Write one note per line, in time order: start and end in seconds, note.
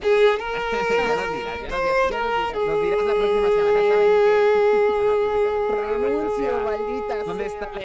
0.02 0.39 G#4
0.39 1.66 A#4
1.70 2.11 C5
2.11 2.53 A#4
2.53 7.81 G#4